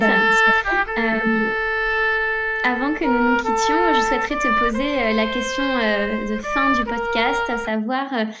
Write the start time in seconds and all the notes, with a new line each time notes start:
0.00 A4
0.64 G4
0.86 A4
3.03 A#4
3.43 A4
4.29 D5
4.73 C5
6.42 D5
6.86 A#4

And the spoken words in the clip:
Bah, euh, avant que nous nous quittions, je souhaiterais te poser euh, la question euh, de fin du podcast, à savoir euh,